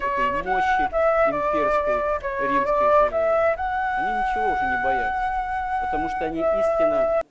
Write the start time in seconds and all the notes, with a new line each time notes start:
0.00 C#5
0.44 F#5
0.92 E5
1.31 D5
2.22 C#5
2.65 D5
3.11 E5
3.56 F#5
6.34 E5